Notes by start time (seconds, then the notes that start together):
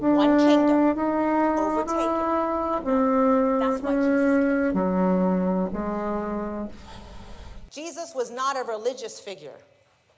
0.00 D4
0.95 D#4
1.86 E4
2.84 C4
3.81 C#4
4.74 F#3
5.72 G#3